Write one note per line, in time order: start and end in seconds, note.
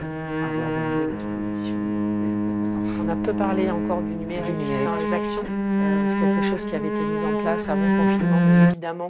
0.00 1.09 D#3
1.11 4.35 G#2
4.35 5.44 G#3
5.47 6.56 G3
6.57 7.65 G#3
7.65 8.19 G3
8.21 8.74 F3